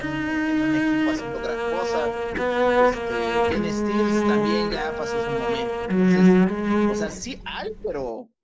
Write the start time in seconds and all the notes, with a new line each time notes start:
0.00 D#4
1.18 A#3
2.37 B3
2.93 A#3
3.54 G#3
4.73 A#3
5.89 F#3
6.47 G#3